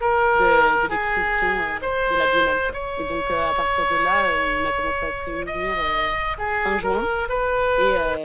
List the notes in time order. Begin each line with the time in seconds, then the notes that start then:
0.00 A#4
0.89 G#4
1.81 C5
2.73 C#5
5.45 D#5
6.38 G#4
6.82 A#4
7.29 B4